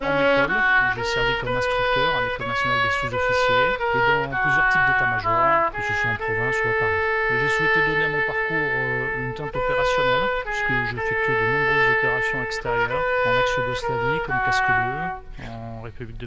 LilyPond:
\new Staff \with { instrumentName = "oboe" } { \time 4/4 \tempo 4 = 126 cis'4 fis'4 ais'4 b'4~ | b'4 cis''4. b'4. | ais'4 fis'2 e'4 | gis'4 a'2.~ |
a'1 | b'2 gis'4 a'4~ | a'2~ a'8 ais'8 b'4~ | b'4 ais'4 fis'2 | }